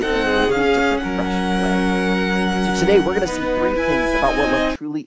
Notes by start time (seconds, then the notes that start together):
0.00 C4 D#4 A4 F#5
0.26 G#4
0.50 C#4 F5
0.97 F#5
1.03 F#3 A#4
3.25 B3 D#4 B4
3.75 E4 G#5
4.25 C4 D#4 D#5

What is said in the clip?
it in a little different, fresh way. So today we're going to see three things about what love truly